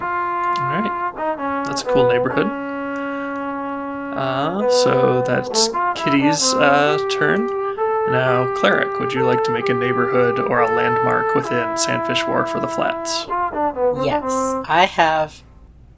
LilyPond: \new Staff \with { instrumentName = "trombone" } { \time 4/4 \tempo 4 = 131 f'2~ f'8 dis'8 cis'4 | b4 cis'2.~ | cis'2 b2 | a8 f'8 e'8 d'8 c'4 g'4~ |
g'4 a'4 g'2 | a'4 g'2 a'4~ | a'4 e'2.~ | e'4 f'8 d'8 b8 c'16 d'16 c'4 | }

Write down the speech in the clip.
All right. That's a cool neighborhood. Uh, so that's Kitty's uh, turn. Now, Cleric, would you like to make a neighborhood or a landmark within Sandfish Wharf for the Flats? Yes, I have